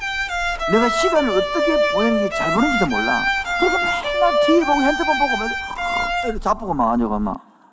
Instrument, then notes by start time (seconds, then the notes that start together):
violin
0.00 G5
0.28 F5
0.59 E5
1.15 D5
2.31 E5
2.58 F5
2.90 G5
3.44 F5
4.03 D5
4.60 G5
5.77 F5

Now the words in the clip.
내가 시간을 어떻게 보내는 게 잘 버는지도 몰라. 그렇게 맨날 TV 보고 핸드폰 보고 이렇게 잡고 막 앉아가 막.